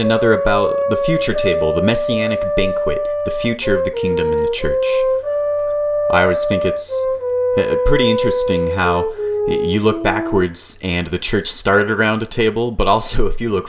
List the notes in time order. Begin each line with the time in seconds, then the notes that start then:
0.00 C#5
1.32 D5
3.62 C5
3.92 A#4
4.59 C5
5.23 D5
6.88 C5
7.19 B4
8.82 A4
9.14 G#4
9.83 E4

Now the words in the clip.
another about the future table, the messianic banquet, the future of the kingdom and the church. I always think it's uh, pretty interesting how you look backwards and the church started around a table, but also if you look